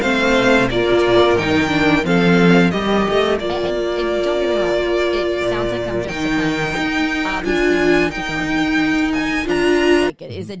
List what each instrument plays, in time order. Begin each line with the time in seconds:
0.00 cello A3, viola C4, violin C5 F5
0.70 cello A#3, viola F4, violin A#4 D5
1.37 cello D#3, viola D#4, violin G5
1.68 viola D4
2.04 cello F3, viola C4, violin A4 F5
2.70 cello G3, viola G4, violin A#4 D#5
3.08 cello A3
3.39 cello A#3, viola F4, violin D5
5.41 cello A#2
6.07 cello D#3, viola D#4, violin G5
6.76 cello D#4
7.43 cello D4, viola F4, violin G#5
8.10 cello D#4, viola D#4, violin G5
9.13 violin G#5
9.45 cello D4, viola F4, violin A#5